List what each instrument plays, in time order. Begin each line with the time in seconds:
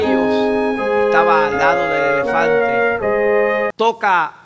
0.00 tuba C4, trombone D#4, horn G#4, trumpet G#5
0.77 tuba G#3, trombone G#4, horn C5
1.51 tuba C#4, horn C#5, trumpet F5
2.22 tuba A#3, trombone A#4, trumpet F#5
2.61 trumpet F5
3.00 tuba G#3, trombone G#4, horn C5, trumpet D#5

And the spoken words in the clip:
ellos, que estaba al lado del elefante, toca